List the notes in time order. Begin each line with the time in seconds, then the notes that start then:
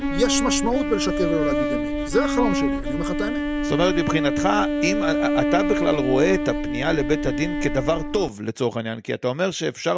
0.00 C#4
0.73 D4
2.10 C#4
2.83 D4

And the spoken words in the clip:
יש משמעות בלשקר ולא להגיד אמת. זה החלום שלי, אני אומר לך את האמת. זאת אומרת, מבחינתך, אם אתה בכלל רואה את הפנייה לבית הדין כדבר טוב לצורך העניין, כי אתה אומר שאפשר